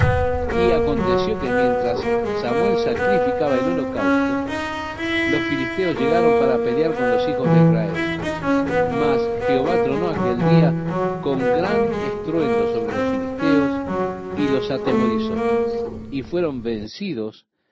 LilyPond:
\new Staff \with { instrumentName = "double bass" } { \time 4/4 \tempo 4 = 121 b4 ais4 fis4 b4 | ais8 gis8 ais4 b4 c'4 | cis'4 dis'4 e'2 | ais2 b4 e4 |
e'8 dis'8 cis'8 b8 ais4 b8 ais8 | gis8 fis8 e4 fis4 b8 ais8 | gis4 ais4 c'4 cis'4 | fis4 gis4 a4 ais4 | }